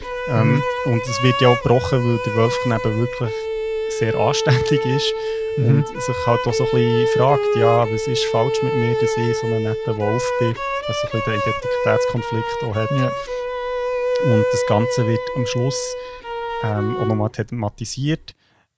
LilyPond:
\new Staff \with { instrumentName = "violin" } { \time 4/4 \tempo 4 = 111 b'2 cis''4 b'4~ | b'2 a'2~ | a'2. b'4 | a'4. gis'4 a'4.~ |
a'2~ a'8 b'4 cis''8 | d''8 cis''4 b'4 ais'4 cis''8~ | cis''8 b'2.~ b'8~ | b'2 ais'4 fis'4 | }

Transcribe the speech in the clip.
Ähm, Mhm. Und es wird ja auch gebrochen, weil der Wolfchen eben wirklich sehr anständig ist Mhm. und sich halt auch so ein bisschen fragt, ja, was ist falsch mit mir, dass ich so ein netter Wolf bin, also so ein bisschen den Identitätskonflikt auch hat. Ja. Und das Ganze wird am Schluss ähm, auch nochmal thematisiert.